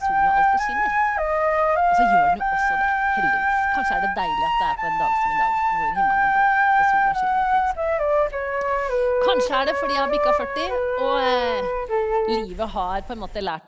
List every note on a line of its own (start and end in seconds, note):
0.00 0.58 G5
0.58 1.17 G#5
1.17 1.76 D#5
1.76 2.35 F5
2.39 4.16 G5
4.16 4.75 A#5
4.76 5.95 A5
5.95 7.13 G5
7.13 7.72 F#5
7.76 7.98 E5
7.98 8.28 D5
8.31 8.89 C#5
8.89 9.48 B4
9.50 10.09 C#5
10.09 10.38 D5
10.38 10.68 C#5
10.68 11.87 B4
11.88 12.48 A4